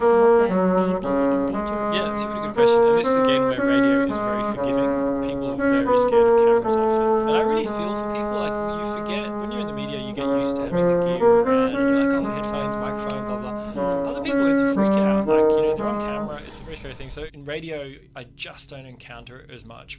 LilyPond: \new Staff \with { instrumentName = "bassoon" } { \time 4/4 \tempo 4 = 118 ais4 fis4 cis4 gis4~ | gis4 ais4 c'4 cis'4 | gis4 cis2 cis'8 b8 | ais4 a2 gis4~ |
gis1 | cis4 f4 ais8 c'8 cis'4 | gis2. cis4 | cis'4 g4 dis4 gis4 | }